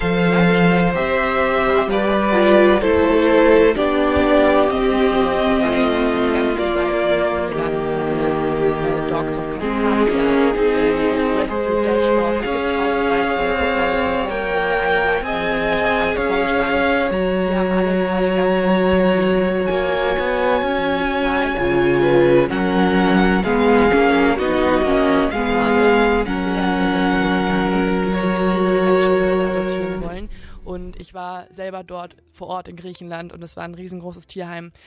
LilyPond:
<<
  \new Staff \with { instrumentName = "violin" } { \time 4/4 \tempo 4 = 64 f''4 e''4 d''4 c''4 | d''4 dis''2 d''4 | dis''1~ | dis''4~ dis''16 f''2 g''8.~ |
g''16 gis''4 f''4 ais''4.~ ais''16~ | ais''4 gis''2. | fis''4 f''4 dis''4 f''4 | fis''2 cis''2 | }
  \new Staff \with { instrumentName = "violin" } { \time 4/4 c''2 b'4 a'4 | g'2 f'2 | g'2~ g'16 gis'4.~ gis'16~ | gis'16 c''4 cis''2~ cis''8.~ |
cis''16 dis''4 cis''2~ cis''8.~ | cis''2.~ cis''8 b'8 | ais'4 gis'4 fis'4 gis'4 | ais'1 | }
  \new Staff \with { instrumentName = "viola" } { \time 4/4 a'4 g'4. f'8 e'4 | d'4 c'2 ais4~ | ais2~ ais16 c'8 cis'8 dis'8.~ | dis'16 gis'2. ais'8.~ |
ais'16 gis'2 fis'4.~ fis'16~ | fis'2. f'4 | cis'4 b8 cis'8 dis'8 cis'8 b4 | cis'2 fis'2 | }
  \new Staff \with { instrumentName = "cello" } { \time 4/4 f4 c'4 g4 a4 | b4 c'4 a4 ais4 | dis2~ dis16 gis8 ais8 c'8.~ | c'16 gis4 cis'4 c'4 ais8.~ |
ais16 c'4 cis'4 fis4.~ fis16~ | fis4 ais8 b8 cis'4 cis4 | fis4 gis8 ais8 b8 ais8 gis4 | fis1 | }
>>